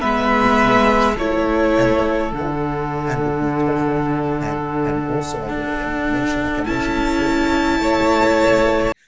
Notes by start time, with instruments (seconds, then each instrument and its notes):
0.00 cello G#3, viola B3, violin B4 E5
1.13 cello A3, viola E4, violin A4 C#5
2.31 cello D3, viola D4, violin F#5
5.49 cello D4
6.65 cello C#4, viola E4, violin A5
7.79 cello A3, violin C#5